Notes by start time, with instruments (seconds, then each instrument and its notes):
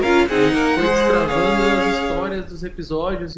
0.00 cello C#4, viola F4, violin A#4 F5
0.28 cello C4, viola D#4, violin G#4 F#5
0.53 cello A#3, violin A#4
0.78 cello G#3, viola G#4, violin C5
1.27 cello C#4, violin C#5 F5